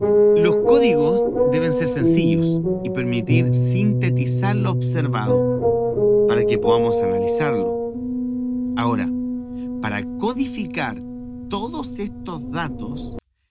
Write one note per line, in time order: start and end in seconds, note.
0.01 0.64 G#3
0.64 1.30 A#3
1.34 1.99 B3
1.99 2.63 E3
2.63 3.28 F#3
3.28 5.26 B2
5.27 5.60 B3
5.61 5.94 A#3
5.95 6.61 G#3
6.63 7.92 A#3
7.92 13.19 B3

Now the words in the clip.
Los códigos deben ser sencillos y permitir sintetizar lo observado para que podamos analizarlo. Ahora, para codificar todos estos datos,